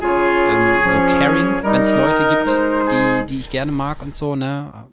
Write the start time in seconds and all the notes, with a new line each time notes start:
0.00 C#3 F4 G#4 C#5
0.82 F3 C#4
1.62 G3 D#4 A#4 D#5
2.04 D#3
2.45 G#3 C5
2.85 G#4